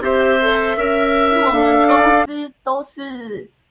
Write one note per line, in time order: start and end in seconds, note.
0.00 0.75 C4
0.00 0.38 G4
0.00 0.76 C5
0.00 1.51 E5
0.41 0.77 A4
0.76 1.52 C#4
0.76 1.52 A#4
0.76 1.87 E5
1.51 2.25 D4
1.51 2.25 A4
1.51 2.25 F5
1.87 2.25 D5